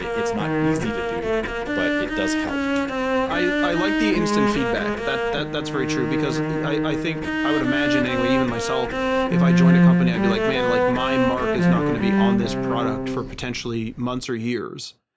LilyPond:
\new Staff \with { instrumentName = "cello" } { \time 4/4 \tempo 4 = 145 ais4 dis4 ais4 a8 ais8 | d'4 dis'4 cis'4 c'4 | d'4 dis'4 gis4 ais8 gis8 | ais4 dis2.~ |
dis4. dis'4 d'4 c'8~ | c'8 ais4 c'4 f4.~ | f8 g8 a8 b4 c'4 a8 | f8 d8 g4 c2 | }